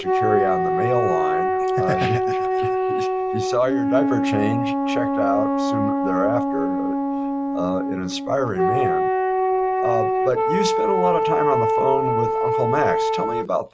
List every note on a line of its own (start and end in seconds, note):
0.00 3.58 F#4
3.59 8.51 C#4
8.51 10.30 F#4
10.31 13.45 A4